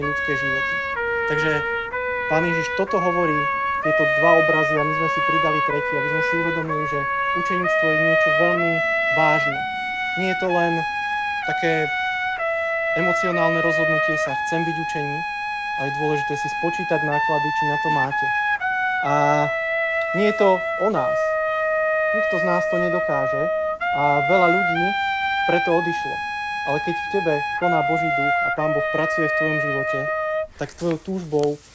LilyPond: \new Staff \with { instrumentName = "trumpet" } { \time 4/4 \tempo 4 = 63 cis''4 ais'4 b'4 cis''4 | dis''4 cis''4 b'4 cis''4 | dis''4 e''4 fis''4 gis''4 | fis''4 e''4 dis''4 gis''4~ |
gis''2 a''4 gis''8 fis''8 | e''2 dis''2~ | dis''4 f''4 g''4 gis''4~ | gis''4 f''4 dis''2 | }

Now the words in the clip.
ľudské životy. Takže pán Ježiš toto hovorí, tieto dva obrazy a my sme si pridali tretí, aby sme si uvedomili, že učeníctvo je niečo veľmi vážne. Nie je to len také emocionálne rozhodnutie sa, chcem byť učeník, ale je dôležité si spočítať náklady, či na to máte. A nie je to o nás. Nikto z nás to nedokáže a veľa ľudí preto odišlo. Ale keď v tebe koná Boží duch a Pán Boh pracuje v tvojom živote, tak tvojou túžbou